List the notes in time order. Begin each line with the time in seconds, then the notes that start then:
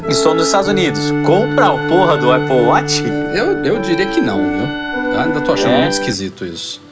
0.00 A3 C#4 A4 E5
0.63 D3 D4 F#5
3.08 D4
3.70 C#4 E4 G5
4.29 D4 F#5
4.92 B3 B4
5.53 G3 G5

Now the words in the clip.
Estou nos Estados Unidos. Compra a porra do Apple Watch? Eu, eu diria que não, viu? Eu ainda tô achando É? muito esquisito isso.